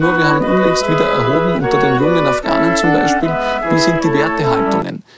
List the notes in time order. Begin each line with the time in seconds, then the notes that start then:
0.00 B3 D#4 F#4 B4
0.19 E4 C#5
0.40 F#4 B4 D#5
0.79 G#3 G#4 E5
1.21 E3
1.60 A#3 F#4 C#5 F#5
1.97 B3 B4 D5
2.42 C#4 E4 A4 E5
2.81 D4 F#5
3.01 C#4
3.20 G#3 B3 B4 E5
3.61 E3 E4 G#4
4.00 A3 A4 C#5
4.42 C#4 E4 A4
4.65 G3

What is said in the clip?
nur, wir haben unlängst wieder erhoben unter den jungen Afghanen zum Beispiel, wie sind die Wertehaltungen.